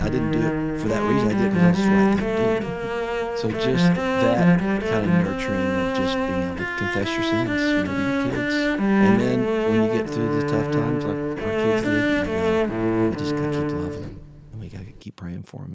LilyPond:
\new Staff \with { instrumentName = "cello" } { \time 4/4 \tempo 4 = 137 dis2 gis4 g8 f8 | g4 a4 ais2 | a8 f8 c'4 f8 g8 a8 f8 | c'2. f'4 |
e'4 d'4 cis'4 d'4 | g4 a2 d4~ | d2 a4 d'4 | a4 a,4 d2 | }